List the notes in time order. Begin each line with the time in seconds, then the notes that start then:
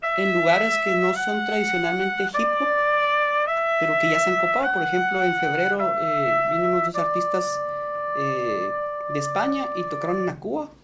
0.02 E5
1.15 F#5
2.33 D5
3.46 E5
4.63 F#5
5.78 E5
6.93 D5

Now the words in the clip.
en lugares que no son tradicionalmente hip hop, pero que ya se han copado. Por ejemplo, en febrero eh, vinieron unos dos artistas eh, de España y tocaron en Cuba,